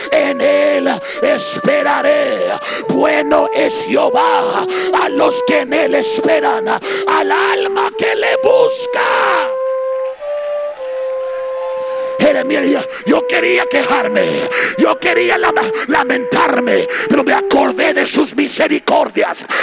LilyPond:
\new Staff \with { instrumentName = "horn" } { \time 4/4 \tempo 4 = 106 cis''2 d''2~ | d''4 a'2 b'4 | fis'4 b'4 a'2 | g'2 a'8 c''4 b'8 |
c''2 d''4 c''4~ | c''2. b'4~ | b'2 c''8 b'8 a'4 | b'2 a'8 g'8 fis'4 | }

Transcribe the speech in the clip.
en él esperaré. Bueno es Jehová a los que en él esperan, al alma que le busca. Jeremías, yo quería quejarme, yo quería lamentarme, pero me acordé de sus misericordias,